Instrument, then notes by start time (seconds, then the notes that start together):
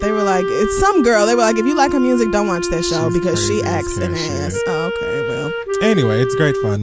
clarinet
0.00 G4
1.13 F4
4.51 A#4
5.66 G4